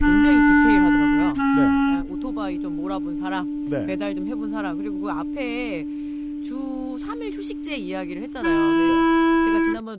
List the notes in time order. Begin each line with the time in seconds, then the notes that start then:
0.00 D4
1.35 C#4
2.02 D4
8.41 E4